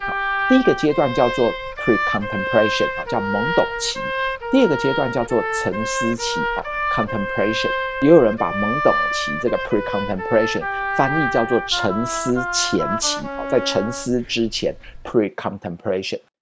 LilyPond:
\new Staff \with { instrumentName = "oboe" } { \time 4/4 \tempo 4 = 136 g'2 c''2 | d''4 c''2 ais'4~ | ais'4 c''4 ais'2 | a'4 c''4 ais'4 d''4 |
c''2. d''4~ | d''4. c''8 b'4 a'4 | g'2~ g'8 f'8 e'4 | f'4 e'8 d'8 cis'2 | }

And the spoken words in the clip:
哈，第一个阶段叫做 pre-contemplation，哈，叫懵懂期；第二个阶段叫做沉思期，哈，contemplation。也有人把懵懂期这个 pre-contemplation 翻译叫做沉思前期，好，在沉思之前 pre-contemplation。